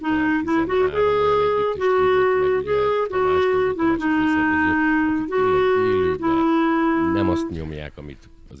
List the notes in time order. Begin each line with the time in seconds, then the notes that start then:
0.00 D#4
0.44 E4
0.66 F#4
0.91 G#4
1.76 F#4
2.63 G#4
3.09 F#4
3.75 E4
3.97 D#4
5.28 F#4
6.18 E4